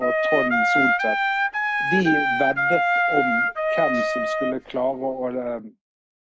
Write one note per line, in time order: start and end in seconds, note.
0.00 0.50 D#5
0.50 0.99 F5
0.99 1.50 G5
1.52 2.03 G#5
2.04 2.55 G5
2.55 3.55 F5
3.55 4.58 D#5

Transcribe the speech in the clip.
og Trond Soltvedt de veddet om hvem som skulle klare å eh,